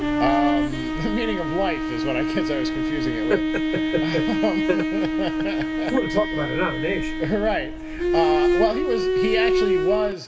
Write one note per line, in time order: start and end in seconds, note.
0.00 0.70 D4
0.72 7.99 D#4
7.99 8.69 F4
8.70 10.10 F#4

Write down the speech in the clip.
Um, the meaning of life is what I guess I was confusing it with. I want to talk about a nomination. right. Uh, well, he was. He actually was.